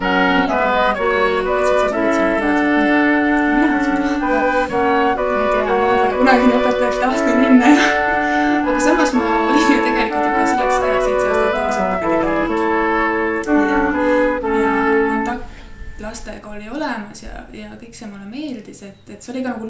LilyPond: <<
  \new Staff \with { instrumentName = "flute" } { \time 4/4 \tempo 4 = 125 fis''4 e''8 dis''8 cis''4 d''4 | e''4 fis''2.~ | fis''8. g''4 fis''4 d''4 fis''16~ | fis''8. d''2 e''4 fis''16~ |
fis''2 gis''4 a''4~ | a''4 fis''4. e''8 d''4 | e''4. d''8 cis''2 | a'4 b'4 a'2 | }
  \new Staff \with { instrumentName = "oboe" } { \time 4/4 ais'4 b'4 cis''4 b'4 | a'1~ | a'8. b'4 cis''4 b'4 cis''16~ | cis''8. b'2 a'4~ a'16~ |
a'2 b'4 cis''4~ | cis''4 a'4 d''8 cis''8 b'4~ | b'4 a'8 gis'8 a'2 | fis'4 gis'4 a'2 | }
  \new Staff \with { instrumentName = "clarinet" } { \time 4/4 cis'4 b4 fis'2 | e'4 d'2.~ | d'4.~ d'16 cis'4 fis'4~ fis'16~ | fis'2~ fis'8. e'4 d'16~ |
d'2. e'4~ | e'4 d'8 e'8 fis'2 | b4 e'2. | d'2 cis'2 | }
  \new Staff \with { instrumentName = "bassoon" } { \time 4/4 fis4 gis4 ais4 b4 | cis'4 d'2~ d'8. cis'16~ | cis'8. b4 ais4 b4 ais16~ | ais8. b2 cis'4 d'16~ |
d'2 b4 a4~ | a4 d'8 cis'8 b4. a8 | gis8 fis8 e4 a2 | d'8 cis'8 b4 a2 | }
>>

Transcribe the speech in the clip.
oli läbinud Noored Kooli, ütles, et sa sobid sinna ideaalselt, mine. mina mõtlesin, et ah, tead, ma ei tea, ma pole kunagi õpetajaks tahtnud minna ja aga samas ma olin ju tegelikult juba selleks ajaks seitse aastat õhusõppega tegelenud. ja, ja kontakt lastega oli olemas ja, ja kõik see mulle meeldis, et, et see oli ka nagu